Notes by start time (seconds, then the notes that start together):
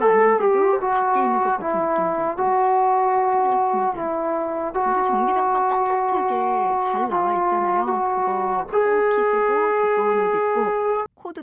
0.00 A4
0.40 G4
0.80 F#4
1.60 E4
2.37 F#4
3.95 E4
4.73 F#4
7.10 F4
7.87 F#4
8.72 G#4